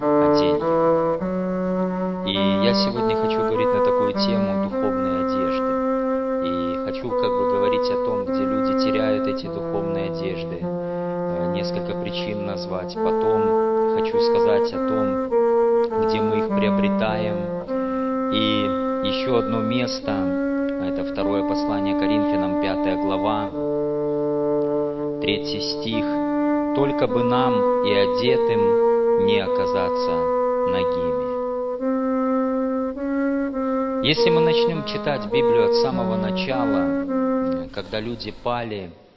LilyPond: \new Staff \with { instrumentName = "bassoon" } { \time 4/4 \tempo 4 = 51 d8 e8 fis4 g8 a8 b8 g8 | c'2 b4 c'4 | e4 f2 a4 | ais8 c'8 ais8 a8 g8 f8 c'4~ |
c'4 cis'4 d'2 | d2 d'4 b4 | ais4 b2 c'4 | cis'8 c'8 ais8 gis8 ais8 fis8 cis'8 c'8 | }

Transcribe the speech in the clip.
одень его. И я сегодня хочу говорить на такую тему духовной одежды. И хочу как бы говорить о том, где люди теряют эти духовные одежды, э, несколько причин назвать. Потом хочу сказать о том, где мы их приобретаем. И еще одно место, это второе послание Коринфянам, пятая глава, третий стих. «Только бы нам и одетым не оказаться нагими. Если мы начнем читать Библию от самого начала, когда люди пали